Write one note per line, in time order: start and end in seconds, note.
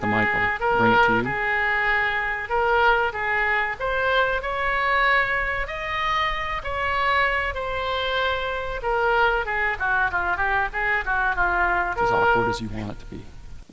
0.00 0.60 G#4
0.60 1.23 A#4
1.24 2.49 G#4
2.49 3.12 A#4
3.12 3.76 G#4
3.79 4.42 C5
4.42 5.67 C#5
5.67 6.62 D#5
6.63 7.54 C#5
7.54 8.80 C5
8.82 9.45 A#4
9.45 9.77 G#4
9.79 10.10 F#4
10.11 10.36 F4
10.36 10.68 G4
10.72 11.04 G#4
11.05 11.35 F#4
11.35 11.95 F4
11.95 12.59 A#4